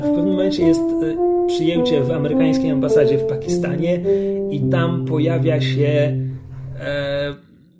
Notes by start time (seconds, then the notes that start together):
0.00 D4
0.59 E4
1.16 F4
1.74 B3
2.31 C4
2.87 A3
3.46 F3
4.03 G3
4.60 C3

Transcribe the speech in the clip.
W pewnym momencie jest e, przyjęcie w amerykańskiej ambasadzie w Pakistanie i tam pojawia się e,